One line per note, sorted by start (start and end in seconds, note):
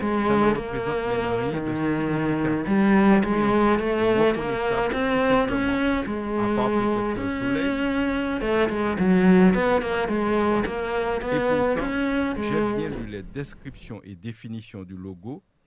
0.00 0.55 G#3
0.55 1.53 A#3
1.53 2.65 D#3
2.67 3.23 G3
3.23 3.79 G#3
3.79 4.35 A3
4.35 4.91 A#3
4.92 5.48 C4
5.48 6.04 C#4
6.06 7.16 G#3
7.16 8.41 C#4
8.41 8.69 A3
8.69 8.97 G#3
8.98 9.54 F#3
9.54 9.81 B3
9.81 10.08 A#3
10.08 10.64 G#3
10.65 11.21 A#3
11.21 11.77 B3
11.79 12.35 C#4
12.35 12.91 G#3